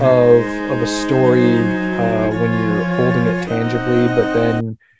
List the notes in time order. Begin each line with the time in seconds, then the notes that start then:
0.00 G#3 D#4 C5 G#5
1.17 F#3
2.29 F3 F4 C#5
3.47 C4 D#4 D#5 F#5